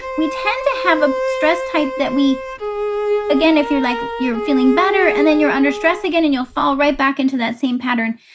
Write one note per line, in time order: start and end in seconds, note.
0.00 2.58 C5
2.58 3.45 G#4
3.47 4.32 A#4
4.32 6.06 G#4